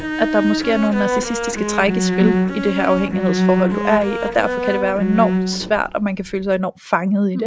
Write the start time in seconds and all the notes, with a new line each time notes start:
0.00 D#4
0.62 C#4
0.93 B3
1.22 A#3
1.55 G#3
1.88 F#3
2.49 C#4
3.11 F#3
3.71 G#3
4.01 A#3
4.32 B3
4.98 F#3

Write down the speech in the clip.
at der måske er nogle narcissistiske træk i spil mm. i det her afhængighedsforhold, du er i, og derfor kan det være enormt svært, og man kan føle sig enormt fanget i det.